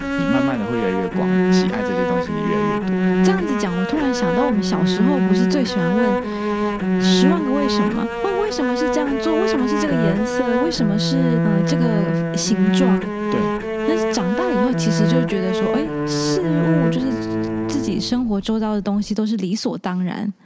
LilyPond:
\new Staff \with { instrumentName = "cello" } { \time 4/4 \tempo 4 = 106 cis'4 ais4 fis4 b4 | gis4 fis4 gis8 ais8 b4 | fis2 b4 gis4 | fis4 gis4 ais4 b4 |
a4 gis8 e8 b4 e4~ | e2 fis4 gis4 | a4 b4 e4 a4 | d4 e4 a,2 | }